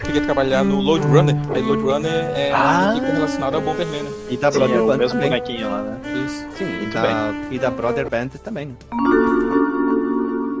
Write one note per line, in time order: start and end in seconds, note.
0.02 0.50 D4
0.50 0.99 G3
0.99 1.49 D3
1.54 2.02 A3
2.02 2.52 B3
2.52 3.01 C#4
3.01 3.52 D4
3.53 4.54 G#3
4.57 5.05 A3
5.05 5.55 B3
5.55 6.03 C4
6.03 6.53 D4
6.55 7.04 E4
7.04 7.54 D4
7.55 7.80 C4
7.80 8.05 A#3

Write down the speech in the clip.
queria trabalhar no Load Runner. Aí Load Runner é Ah. franquia relacionada ao Bomberman, né? E da Sim, é o Brotherband mesmo também. bonequinho lá, né? Isso. Sim, e da, e da Brother Band também?